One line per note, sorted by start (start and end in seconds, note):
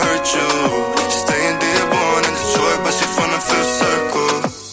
0.00 0.69 C#4
0.00 0.69 F4
0.00 3.45 C#5
0.00 0.69 G#5
0.69 1.37 A#3
0.69 1.37 F#4
0.69 1.38 A#5
1.37 1.71 C#4
1.37 2.06 F4
1.37 2.05 G#5
1.72 2.05 B3
2.05 2.40 A#3
2.05 4.12 F#4
2.05 3.43 A#5
2.41 2.75 G#3
2.75 3.44 F#3
3.44 4.12 B3
3.44 3.78 B4
3.44 4.12 D#5
3.78 4.12 A#4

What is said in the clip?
hurt you She staying dearborn in Detroit But she from the fifth circle